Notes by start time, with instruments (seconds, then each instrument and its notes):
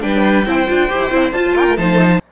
0.00 cello G3, viola D4, violin B4 G5
0.45 cello C4, viola E4, violin C5
0.67 cello D4, viola F4
0.89 cello E4, viola G4
1.10 cello C4, viola E4
1.32 cello F4, viola F4, violin A5
1.56 violin A#4 G5
1.77 cello F3, viola D#4, violin C5 A5